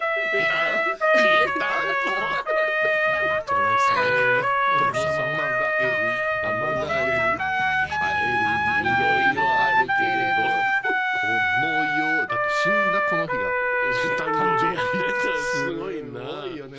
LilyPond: \new Staff \with { instrumentName = "trumpet" } { \time 4/4 \tempo 4 = 122 e''2 dis''4 cis''4~ | cis''4 dis''2 cis''4 | b'4 cis''4 dis''2~ | dis''2 e''4 fis''4 |
gis''2 g''4 a''4 | g''2 fis''2~ | fis''4 d''2 b'4~ | b'4 a'4 b'2 | }